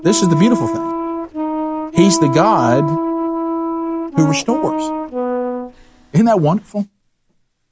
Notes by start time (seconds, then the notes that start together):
0.00 E4
1.31 D#4
1.90 E4
4.09 C#4
4.44 D#4
5.08 B3